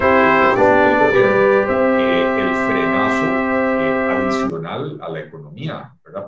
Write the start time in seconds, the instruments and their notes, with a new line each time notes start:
0.00 tuba C4, trombone E4, horn G4, trumpet C5
0.55 tuba B3, trombone D4, trumpet D5
0.98 horn A4
1.11 tuba G3, trombone G4, horn B4
1.65 tuba C4, horn C5, trumpet E5